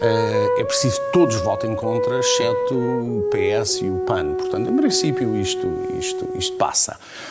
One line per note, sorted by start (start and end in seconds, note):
0.00 0.31 A#4
0.31 0.62 B4
0.62 1.82 C#5
1.82 2.74 B4
2.74 3.04 A#4
3.07 3.67 G#4
3.67 6.73 F#4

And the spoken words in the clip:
é preciso que todos votem contra, exceto o PS e o PAN. Portanto, em princípio, isto, isto, isto passa.